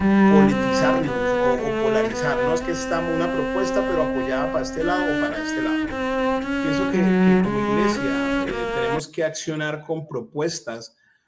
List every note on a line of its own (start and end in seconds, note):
0.00 0.50 G3
0.50 1.02 C4
1.06 1.58 B3
1.58 2.10 A3
2.11 2.61 B3
2.61 4.80 C4
4.80 5.33 D4
5.34 5.86 D#4
5.91 6.42 C4
6.42 6.92 C#4
6.92 7.44 F#3
7.44 7.95 G#3
7.95 8.47 C#4
8.49 9.00 A#3